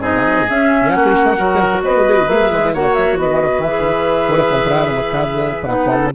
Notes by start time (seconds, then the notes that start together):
0.00 C4 D#4 G#4 D#5
0.49 C#4 E5
0.90 A#3 F#4 F#5
1.36 F#3 F#4 A#4
1.83 B3 B4 D#5
2.27 A#3 G#4 E5
2.52 G#3
2.73 A#3 F#4 C#5 F#5
2.93 E5
3.17 B3 B4 D#5
3.61 E3 E5
3.67 G#4
5.63 B3 D#4 F#5
5.90 A4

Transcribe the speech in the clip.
obra a meio. E há cristãos que pensam, bem, eu dei o dízimo, eu dei as ofertas, agora posso-me pôr a comprar uma casa para a qual não